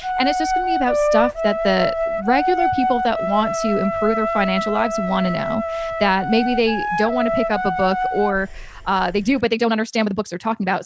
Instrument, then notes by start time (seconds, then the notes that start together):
flute
0.00 F#5
0.86 D5
1.34 E5
2.21 F#5
3.08 E5
6.16 F#5
6.65 G#5
7.07 E5
7.49 F#5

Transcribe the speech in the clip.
And it's just going to be about stuff that the regular people that want to improve their financial lives want to know. That maybe they don't want to pick up a book or uh, they do, but they don't understand what the books are talking about.